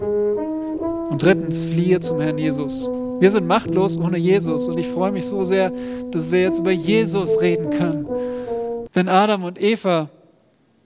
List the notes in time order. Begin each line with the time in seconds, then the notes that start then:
0.00 G#3
0.37 D#4
0.81 E4
1.21 E3
2.03 B3
2.41 C4
2.80 B3
3.65 E3
4.44 B3
6.44 E4
6.83 E3
7.25 A3
7.64 D4
8.08 B3
8.46 A#3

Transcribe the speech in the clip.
Und drittens, fliehe zum Herrn Jesus. Wir sind machtlos ohne Jesus und ich freue mich so sehr, dass wir jetzt über Jesus reden können. Denn Adam und Eva